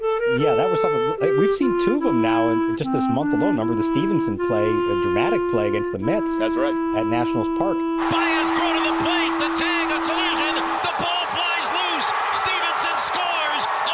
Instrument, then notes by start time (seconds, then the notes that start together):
clarinet
0.00 A4
0.19 A#4
0.38 A4
1.17 G4
1.59 F4
1.97 E4
2.81 C4
3.18 D4
3.58 E4
4.36 F4
5.99 E4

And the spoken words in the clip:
Yeah, that was something we've seen two of them now in just this month alone. Remember the Stevenson play, a dramatic play against the Mets. That's right. At Nationals Park. Baez throw to the plate, the tag,